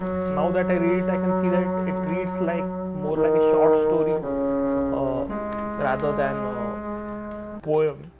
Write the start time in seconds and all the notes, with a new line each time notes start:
0.00 F#3
3.14 D#3
4.21 C#3
5.27 G#3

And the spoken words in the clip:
now that I read it, I can see that it reads like more like a short story uh, rather than a poem.